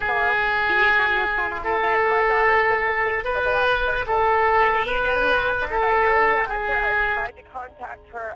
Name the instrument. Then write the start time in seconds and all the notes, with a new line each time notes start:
oboe
0.00 G#4
1.64 A4
3.24 B4
4.06 A4
4.86 B4
5.70 A4
6.48 G#4